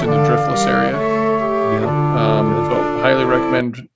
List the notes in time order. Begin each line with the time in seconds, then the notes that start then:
0.00 D3 A4 D5
0.08 F5
0.49 G3 A#4
0.90 A3 A4 C#5 E5
1.39 G4
1.82 D3 F4 A4 D5
2.71 D4
3.19 C4 E4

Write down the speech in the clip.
in the Driftless area. Yeah. Um, so highly recommend